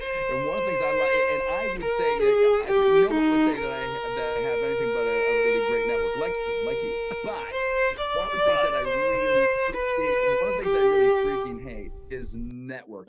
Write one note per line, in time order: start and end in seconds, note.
0.00 1.76 C5
1.81 2.19 A#4
2.19 2.64 G#4
2.67 3.10 G4
3.10 3.55 D#4
3.55 7.51 A#4
7.51 7.95 C5
7.97 8.84 D5
8.84 9.73 C5
9.73 10.62 B4
10.63 11.51 G4